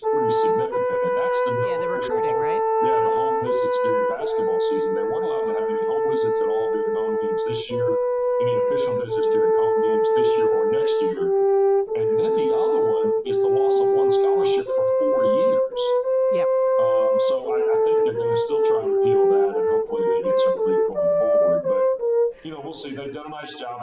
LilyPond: \new Staff \with { instrumentName = "horn" } { \time 4/4 \tempo 4 = 86 a'4 b'2 a'4~ | a'4 b'4 a'2~ | a'2. b'4~ | b'4 a'2. |
g'4 a'2 g'4~ | g'4 c''4. b'8 c''4~ | c''4 a'4 ais'8 a'8 g'4 | a'8 ais'8 c''8 a'8 d''4 c''8 ais'8 | }